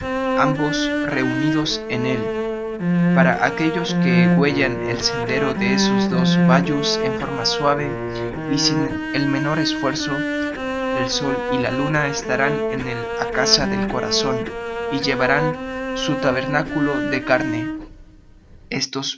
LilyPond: \new Staff \with { instrumentName = "cello" } { \time 4/4 \tempo 4 = 108 c'4 d'4 dis'4 a4~ | a4 f4 ais4 f4 | ais,4 ais8 a8 g4 f4 | a4 ais4 ais,4 dis4 |
dis'2 d'4 c'4 | b4 c'8 ais8 a4 ais4 | a8 g8 a4 ais4 b4 | c'2 d'4 dis'4 | }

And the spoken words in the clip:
ambos reunidos en él. Para aquellos que huellan el sendero de esos dos vayus en forma suave y sin el menor esfuerzo, el sol y la luna estarán en el acasa del corazón y llevarán su tabernáculo de carne. Estos